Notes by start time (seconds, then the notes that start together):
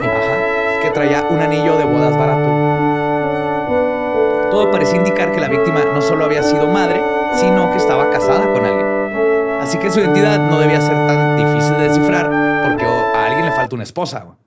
0.00 C#4 E4 A4 E5
0.92 D4 F#5
1.85 D3
2.76 D4
3.20 C#4
3.66 B3 B4
4.13 A3
4.57 G3 E5
5.46 A3 C#4 A4
6.37 D4 F#5
6.84 C#4
7.28 B3 B4
7.76 A3
8.21 G3 E5
9.11 A3 C#4 A4
10.01 D3 D4 F#5
11.85 D4
12.30 G5
12.77 C#4 E4 A5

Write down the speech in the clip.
Ajá. Que traía un anillo de bodas barato. Todo parecía indicar que la víctima no solo había sido madre, sino que estaba casada con alguien. Así que su identidad no debía ser tan difícil de descifrar porque a alguien le falta una esposa.